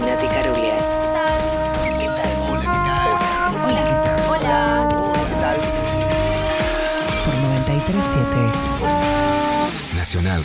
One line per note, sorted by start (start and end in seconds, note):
0.00 2.64 D#4
2.64 3.53 F4
3.53 4.42 D#4
4.42 5.29 D4
5.29 7.93 D#4
7.93 8.81 C#4
8.82 9.70 D4